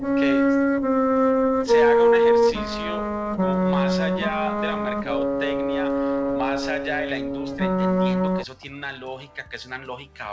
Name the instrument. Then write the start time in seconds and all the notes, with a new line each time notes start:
bassoon
0.00 C#4
0.81 C4
1.67 A#3
2.54 G#3
3.36 F#3
4.19 G#3
5.03 C#3
7.58 F#3